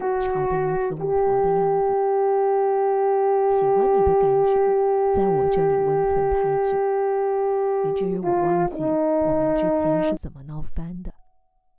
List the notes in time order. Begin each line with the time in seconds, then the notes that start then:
0.00 F#4
0.99 G4
8.22 F4
8.72 D#4